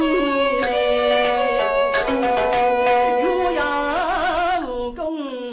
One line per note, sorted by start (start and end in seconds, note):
0.00 0.67 C#5
0.71 1.36 D5
1.36 2.03 C#5
2.03 4.05 B4